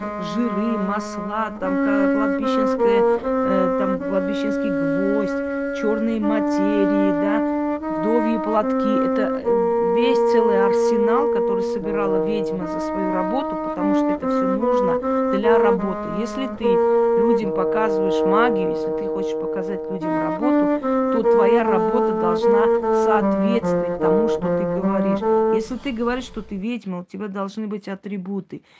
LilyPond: \new Staff \with { instrumentName = "bassoon" } { \time 4/4 \tempo 4 = 75 gis2 cis'4 c'8 ais8 | c'4 cis'2~ cis'8. d'16~ | d'4.~ d'16 dis'4 c'4 ais16~ | ais2~ ais8. dis4 dis'16~ |
dis'4~ dis'16 d'8 c'8 b8 c'8 ais8 gis16~ | gis8. ais4 dis2~ dis16~ | dis4 dis'8 d'8 c'8 ais8 a4 | ais8 a8 g8 f8 dis8 f8 g8 a8 | }